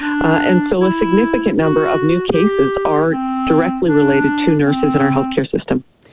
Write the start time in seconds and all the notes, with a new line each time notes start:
0.00 D4
0.77 E4
1.59 F#4
2.29 G4
3.08 C4
3.84 D4
4.61 C4